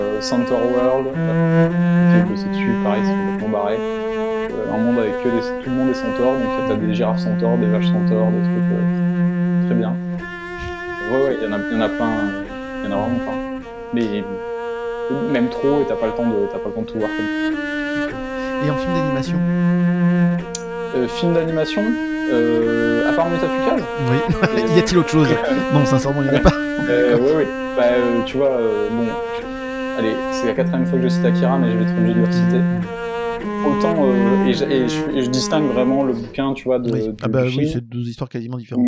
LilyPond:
\new Staff \with { instrumentName = "cello" } { \time 4/4 \tempo 4 = 53 c'4 e8 f8 g4 a4 | b4 c'4 f2~ | f4 f'4 d'4 c'4 | ais2. dis'8 d'8 |
c'4 f4 ais4 dis'4 | d'8 c'8 ais8 a8 ais8 c'8 d'4 | c'4 ais4 c'4 f4~ | f4 ais8 gis8 g8 dis8 gis4 | }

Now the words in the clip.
Center World, euh, ok, bossé dessus, pareil, c'est complètement barré. Un monde avec que des, tout le monde est centaure, donc t'as Mhm. des girafes centaures, des vaches centaures, des trucs très bien. Ouais, ouais, il y en a, il y en a plein, il y en a vraiment plein. Mais même trop, et t'as pas le temps de, t'as pas le temps de tout voir comme Tout à fait. Et en film d'animation? Euh, film d'animation, euh, à part Mutafukaz Oui. Y a-t-il autre chose? Non, sincèrement, il n'y en a pas. euh, ouais, ouais. Bah, tu vois, bon, je- allez, c'est la quatrième fois que je cite Akira, mais je vais être obligé de le reciter. Mhm. Autant, euh, et, je, et, je, et je distingue vraiment le bouquin, tu vois, de, Oui. Ah bah oui, c'est deux histoires quasiment différentes.